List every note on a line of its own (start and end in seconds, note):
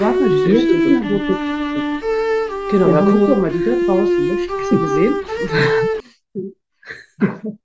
0.00 0.50 F#4
0.51 1.01 E4
1.02 2.02 D4
2.02 2.48 A4
2.48 3.48 G4
3.50 4.48 F4
4.48 5.23 G4
5.28 5.36 A4
5.36 5.47 A#4
5.47 5.97 A4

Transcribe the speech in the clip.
Waffenstillstand. in einer guten Phase. Genau, ja, guck doch mal die da draußen. Ne? Hast du gesehen?